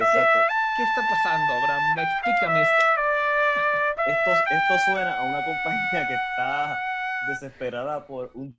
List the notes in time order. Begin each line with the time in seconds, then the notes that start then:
0.00 E5
0.48 A5
1.97 G5
2.22 F5
2.47 E5
2.96 D5
3.97 E5
4.46 G5
4.95 F#5